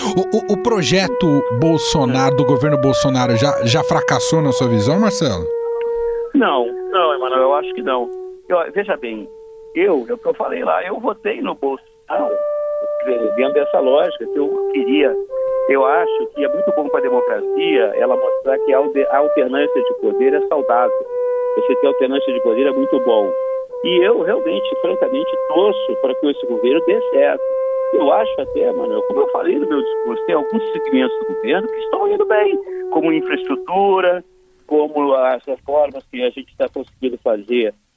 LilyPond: \new Staff \with { instrumentName = "horn" } { \time 4/4 \tempo 4 = 57 fis'4 b'8 ais'8 b'8 d''8 cis''8 b'8~ | b'4 ais'4 fis'2 | a'2.~ a'8 d''8~ | d''4. g'4 c''8 a'8 d''8 |
b'8 g'8 c''8 a'8 d''8 b'8 g'8 c''8 | b'4 c''4. b'8 c''4~ | c''4 b'4 c''4 b'4 | a'2~ a'8 g'8 fis'4 | }